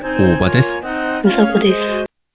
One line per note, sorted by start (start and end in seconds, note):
0.00 0.43 C4
0.00 0.41 D#4
0.00 0.41 C5
0.00 0.82 G#5
0.41 0.82 A#3
0.41 0.82 F4
0.41 0.82 C#5
0.82 1.23 C4
0.82 1.23 D#4
0.82 1.23 D#5
0.82 1.23 F#5
1.23 1.65 C#4
1.23 1.45 F4
1.23 1.66 C#5
1.23 1.64 F5
1.46 1.87 G#4
1.65 2.06 G#3
1.65 2.06 C5
1.65 2.06 D#5
1.87 2.06 F#4